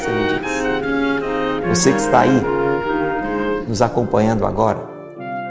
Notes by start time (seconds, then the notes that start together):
0.00 D#4 F#4 A#4 F#5
0.39 C4 D#4 G#4 G#5
0.63 F#5
0.80 C#4 F5
1.20 C4 D#4 D#5
1.62 F3 F4 C#5
1.79 G3 D#4 A#4
2.00 G#3 C5
2.23 G#4
2.40 C#3 F4 A#4
2.81 D#3 D#4 G4
3.21 G#3 G#4 C5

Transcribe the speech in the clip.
você me diz? Você que está aí nos acompanhando agora,